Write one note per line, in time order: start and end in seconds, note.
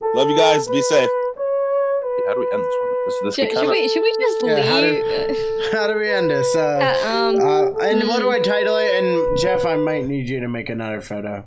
0.01 0.66 A4
0.66 1.34 B4
1.36 2.02 C#5
2.02 3.37 B4
3.38 6.06 A4
6.06 6.73 B4
6.74 7.08 C5
7.09 7.73 G4
7.73 8.07 A4
8.08 10.10 B4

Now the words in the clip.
Love you guys. Be safe. How do we end this one? This this Should, kind should we should we just Yeah, how do- leave? How do we end this? Uh, uh, um. uh, and what do hmm. I title it? And Geoff, I might need you to make another photo.